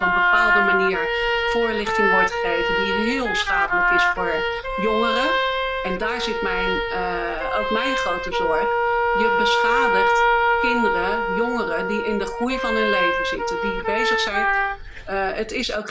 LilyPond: \new Staff \with { instrumentName = "oboe" } { \time 4/4 \tempo 4 = 130 f'2 ais'2 | a'4 ais'2 gis'8 g'8 | f'4 ais'4 c''2~ | c''4 ais'2. |
c''2 ais'2~ | ais'1~ | ais'2. c''4~ | c''4 ais'4 a'4 g'4 | }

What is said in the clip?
een bepaalde manier voorlichting wordt gegeven die heel schadelijk is voor jongeren. En daar zit mijn, uh, ook mijn grote zorg. Je beschadigt kinderen, jongeren die in de groei van hun leven zitten, die bezig zijn. Uh, het is ook